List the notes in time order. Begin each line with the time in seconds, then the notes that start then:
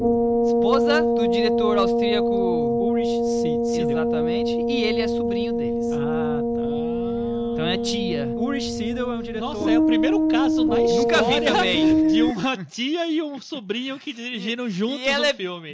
0.00 A#3
9.60 D#4
10.68 A#3
11.73 D#4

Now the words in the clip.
esposa do diretor austríaco. Ulrich Siedel. Exatamente. E ele é sobrinho deles. Ah, tá. Ah. Então é tia. Ulrich Siedel é um diretor. Nossa, é o primeiro caso na história Nunca vi também. de uma tia e um sobrinho que dirigiram juntos e ela um é filme.